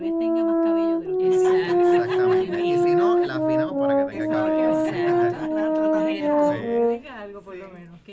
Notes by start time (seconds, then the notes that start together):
0.00 E4
1.04 F#4
1.65 F4
2.04 F#4
2.47 F4
3.30 D#4
3.68 C#4
4.14 D#4
4.93 F4
5.36 D#4
6.17 D4
6.59 A#3